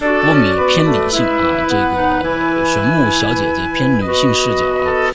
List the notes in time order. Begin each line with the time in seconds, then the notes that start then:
0.00 D4 F#4 A4 D5
0.29 C#4
0.56 B3 B4
0.85 A3
1.11 G#3 E4 E5
1.39 E3
1.66 B3 F#5
1.95 D#4
2.21 E3 E4 G#5
4.00 B3 F#4 D#5
4.84 A4